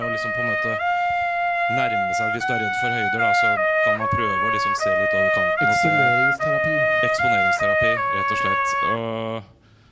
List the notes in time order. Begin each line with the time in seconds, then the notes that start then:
0.00 D#5
0.79 F5
2.39 F#5
3.18 F5
3.57 D#5
3.99 C#5
4.79 D#5
5.57 F5
6.39 D#5
7.18 F5
7.59 D#5
7.96 C#5